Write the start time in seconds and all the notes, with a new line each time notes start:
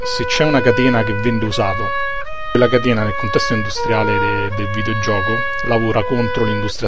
0.00 B4
1.50 C#5
2.25 D#5
2.98 C#5
3.75 A#4
4.50 C#5
5.99 B4